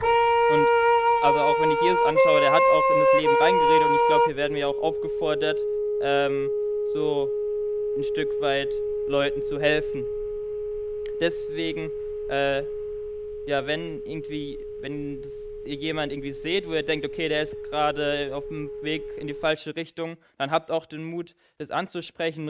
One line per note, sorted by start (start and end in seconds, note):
0.01 2.14 A#4
2.14 3.21 C5
3.22 4.30 A#4
4.31 19.53 G#4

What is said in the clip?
Und aber auch wenn ich Jesus anschaue, der hat auch in das Leben reingeredet und ich glaube, hier werden wir auch aufgefordert, ähm, so ein Stück weit Leuten zu helfen. Deswegen, äh, ja, wenn irgendwie, wenn ihr jemand irgendwie seht, wo ihr denkt, okay, der ist gerade auf dem Weg in die falsche Richtung, dann habt auch den Mut, das anzusprechen.